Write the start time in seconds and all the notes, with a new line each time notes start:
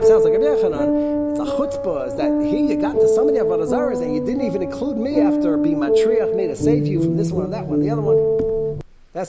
0.00 A3
0.76 D4
1.45 C#4
2.18 D4
2.94 A3
3.67 B3
4.37 C#4
5.13 D4
5.85 A3
6.60 D3
6.94 E3
7.34 F#3
7.68 D3
8.03 A3